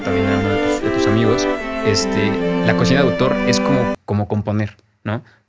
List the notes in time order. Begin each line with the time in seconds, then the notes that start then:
0.00 A3 C4 A4 F5
0.41 B3 D4
0.80 C4 E4 G4 E5
1.20 B3 D4
1.58 A3 C4 A4
2.01 G3
2.37 F3 D5
3.17 G3 B3 B4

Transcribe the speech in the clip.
También a uno de tus, de tus amigos, este, la cocina de autor es como, como componer, ¿no?